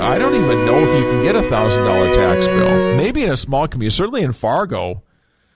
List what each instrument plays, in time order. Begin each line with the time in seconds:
0.00 cello B2, viola D#4, violin F#4 B4
1.50 cello B3, viola F#4, violin B4 D#5
2.27 cello F#3, violin C#5
2.68 violin A#4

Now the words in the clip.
I don't even know if you can get a thousand dollar tax bill. Maybe in a small community, certainly in Fargo.